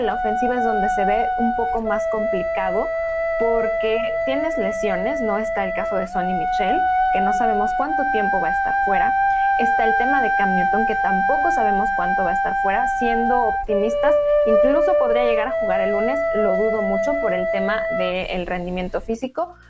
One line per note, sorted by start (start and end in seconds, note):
0.00 1.79 F#5
1.83 6.08 E5
6.08 7.84 F#5
7.84 13.66 G5
13.68 15.46 D5
15.46 18.15 E5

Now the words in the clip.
la ofensiva es donde se ve un poco más complicado porque tienes lesiones, no está el caso de Sonny Michel, que no sabemos cuánto tiempo va a estar fuera. Está el tema de Cam Newton, que tampoco sabemos cuánto va a estar fuera. Siendo optimistas, incluso podría llegar a jugar el lunes, lo dudo mucho por el tema del rendimiento físico,